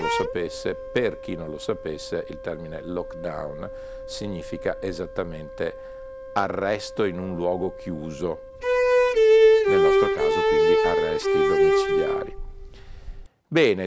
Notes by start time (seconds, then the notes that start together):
0.00 A#4
0.25 C5
8.62 B4
9.14 A4
9.64 G4
10.17 A4
11.22 G4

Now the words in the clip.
lo sapesse, per chi non lo sapesse, il termine lockdown significa esattamente arresto in un luogo chiuso, nel nostro caso quindi arresti domiciliari. Bene,